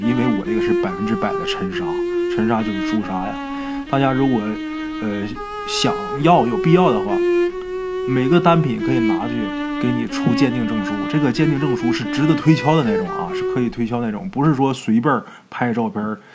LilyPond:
\new Staff \with { instrumentName = "viola" } { \time 4/4 \tempo 4 = 140 d'4 f'4 g'2 | f'2 dis'4 cis'4~ | cis'4 dis'2.~ | dis'8 gis'2 fis'4.~ |
fis'8 f'4 fis'2~ fis'8~ | fis'8 e'4 d'2 cis'8~ | cis'8 d'2 e'8 fis'8 e'8 | d'4 b'4 a'8 g'8 fis'4 | }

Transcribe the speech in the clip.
因为我这个是百分之百的沉砂，沉砂就是朱砂呀。大家如果呃想要有必要的话，每个单品可以拿去给你出鉴定证书，这个鉴定证书是值得推敲的那种啊，是可以推敲那种，不是说随便拍照片